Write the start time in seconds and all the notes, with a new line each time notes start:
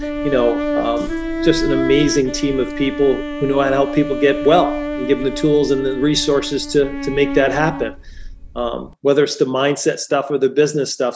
0.00 D4
1.09 E4
2.25 D4
6.80 C#4